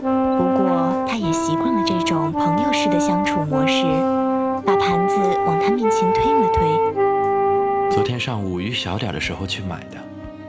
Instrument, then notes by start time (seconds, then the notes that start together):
saxophone
0.00 C4
1.17 E4
2.30 D4
3.47 C4
4.63 G4
5.79 A4
6.92 G4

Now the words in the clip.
不过，他也习惯了这种朋友式的相处模式，把盘子往他面前推了推。昨天上午雨小点的时候去买的，